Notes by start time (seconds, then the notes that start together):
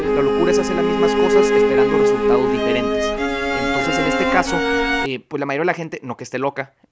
0.00 C4 G#4
0.07 G#3
2.56 D#5
3.17 C#4 F5
3.83 C4
4.45 A#3 A#4 F#5